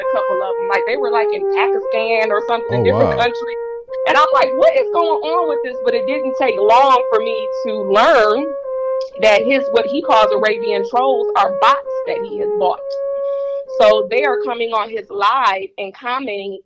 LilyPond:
\new Staff \with { instrumentName = "horn" } { \time 4/4 \tempo 4 = 132 c''4 ais'4 gis'4 g'4 | c''8 ais'2.~ ais'8~ | ais'8 c''2 gis'4 ais'8~ | ais'8 c''2.~ c''8~ |
c''2 cis''4 c''4 | cis''2 c''4 ais'4 | gis'4 cis''4 c''8 ais'8 gis'4 | cis''2 c''4 gis'4 | }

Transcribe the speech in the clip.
a couple of them, like they were like in Pakistan or something, Oh, a different wow. country. And I'm like, "What is going on with this?" But it didn't take long for me to learn that his what he calls Arabian trolls are bots that he has bought. So they are coming on his live and commenting.